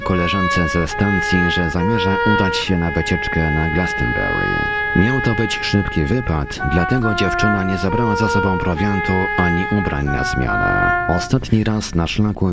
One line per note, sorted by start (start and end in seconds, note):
0.00 0.87 C#5
0.88 1.75 G#4
1.77 2.64 A#4
2.65 6.57 G#4
6.57 7.00 F#4
7.01 7.87 F4
7.87 8.74 A#4
8.75 10.04 G#4
10.04 10.45 F#4
10.45 11.32 F4